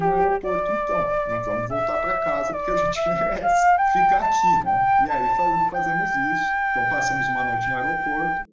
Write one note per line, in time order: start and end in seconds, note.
0.00 0.40 G4
0.43 1.69 D5
1.69 2.52 E5
2.52 2.94 D5
2.95 3.37 E5
3.41 3.77 F5
3.77 4.19 G5
4.21 4.63 A5
4.65 5.07 G5
5.08 5.71 A5
5.73 8.45 G5